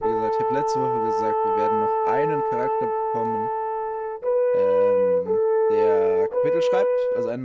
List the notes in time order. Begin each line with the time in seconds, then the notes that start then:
0.00 A4
4.22 B4
5.26 A4
6.32 B4